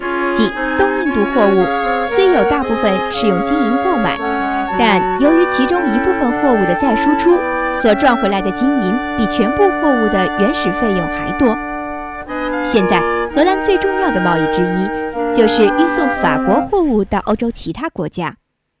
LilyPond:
<<
  \new Staff \with { instrumentName = "flute" } { \time 4/4 \tempo 4 = 115 cis''4 gis''2 f''4 | fis''4 gis''4 f''2 | fis''4 a''4 g''2 | fis''8 g''8 a''4 g''2 |
fis''1~ | fis''2.~ fis''8 gis''8~ | gis''4. g''2~ g''8~ | g''4 f''4 g''8 f''8 dis''8 f''8 | }
  \new Staff \with { instrumentName = "oboe" } { \time 4/4 gis'2 cis''2~ | cis''4 dis''4 cis''2~ | cis''2 d''4 a'4~ | a'2 d''4 e''4 |
d''1~ | d''2.~ d''8 dis''8 | f''8 d''4 ais'2~ ais'8~ | ais'4. gis'8 g'2 | }
  \new Staff \with { instrumentName = "clarinet" } { \time 4/4 f'4 dis'4 f'8 fis'8 gis'4 | ais'4 gis'2. | cis'4 fis'2 e'4 | d'4 e'2 a'4~ |
a'1~ | a'2.~ a'8 d'8~ | d'8 f'4 dis'2~ dis'8~ | dis'4 d'2 c'4 | }
  \new Staff \with { instrumentName = "bassoon" } { \time 4/4 cis'4 c'4 cis'4. c'8 | ais4 c'4 cis'2 | a8 gis8 fis4 b4 cis'4 | d'4 cis'4 b4 cis'4 |
d'1~ | d'2.~ d'8 b8~ | b8 ais4 dis'4. dis4~ | dis4 ais4 b4 c'4 | }
>>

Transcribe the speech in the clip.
即东印度货物虽有大部分是用金银购买，但由于其中一部分货物的再输出所赚回来的金银比全部货物的原始费用还多。现在，荷兰最重要的贸易之一就是运送法国货物到欧洲其他国家。